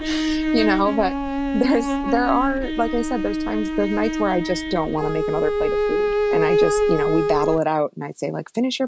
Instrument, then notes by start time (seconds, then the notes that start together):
viola
0.00 D#4
0.85 C#4
2.63 D#4
4.97 G#4